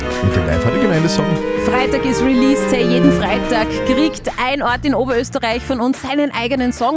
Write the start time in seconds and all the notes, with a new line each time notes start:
0.00 B3 F#4 D#5
0.27 A#3
0.49 G#3 B4 E5
0.72 C#4
0.92 G3 D#4 A#4 D#5
1.40 G#3 B4
1.62 G#4
1.86 D#3 A#4
2.10 G4
2.30 G#3 G#4 C5
2.55 G3
2.78 F3 F4 D5
3.23 G3 D#4 A#4 D#5
3.47 D#3
3.72 G#3 C5
3.92 G#4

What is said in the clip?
mit dem Live-Radio-Gemeindesong. Freitag ist Release Day. Jeden Freitag kriegt ein Ort in Oberösterreich von uns seinen eigenen Song.